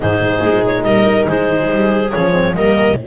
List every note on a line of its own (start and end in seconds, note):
0.00 0.39 G#2
0.00 2.09 D#4
0.00 0.85 G#4
0.00 0.65 C5
0.44 0.84 G#3
0.66 0.83 C#5
0.83 1.26 G3
0.83 1.28 A#4
0.83 1.25 D#5
1.28 1.70 G#3
1.28 2.55 G#4
1.28 2.12 C5
1.70 2.12 G3
2.12 2.56 F3
2.12 2.32 C#4
2.12 2.54 C#5
2.32 2.53 C4
2.54 2.96 G3
2.54 2.96 A#3
2.54 2.96 A#4
2.54 2.96 D#5